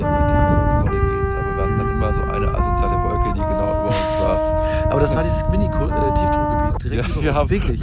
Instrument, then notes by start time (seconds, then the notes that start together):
trombone
0.01 D4
0.87 G4
2.56 F4
3.37 D#4
5.88 D4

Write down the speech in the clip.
Ich meine, tagsüber mit Sonne geht's, aber wir hatten Mhm. dann immer so eine asoziale Wolke, die genau über uns war. Aber das war dieses Mini-Tiefdruckgebiet, direkt über wir uns, haben, wirklich.